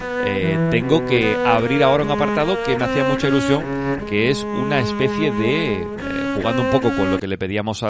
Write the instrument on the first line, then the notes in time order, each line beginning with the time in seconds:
cello
0.00 B3
0.40 E3
0.81 B2
1.21 B3
1.59 A#3
2.01 G#3
2.41 A#3
2.79 C4
3.20 C#4
3.62 C#3
3.98 G#3
6.00 C#4
6.42 C4
6.83 C#4